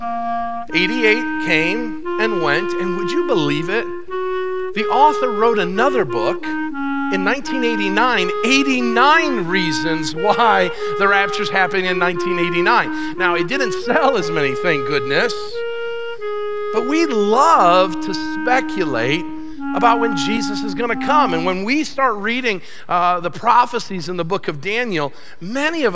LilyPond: \new Staff \with { instrumentName = "clarinet" } { \time 4/4 \tempo 4 = 89 ais4 dis'2 f'4~ | f'2 fis'4 gis'4~ | gis'8 fis'8 f'8 dis'8 cis'4 dis'4 | gis'4 fis'8 f'8 dis'4 ais'4 |
gis'4. fis'8 f'4 dis'8 f'8 | fis'8 ais'8 gis'2 ais'4 | gis'2 dis'2~ | dis'4 cis'2 c'4 | }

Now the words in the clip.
88 came, and went, and would you believe it? The author wrote another book in 1989, 89 reasons why the rapture's happening in 1989. Now, it didn't sell as many, thank goodness, but we love to speculate about when Jesus is going to come. And when we start reading uh, the prophecies in the book of Daniel, many of